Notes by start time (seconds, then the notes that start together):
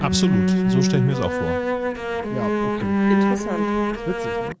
0.00 F#3
1.11 B3
1.96 A#3
2.23 G#3
2.82 G3
3.37 G#3
3.95 A#3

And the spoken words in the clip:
Absolut, so stelle ich mir das auch vor. Ja, okay. Interessant. Ist witzig, ne?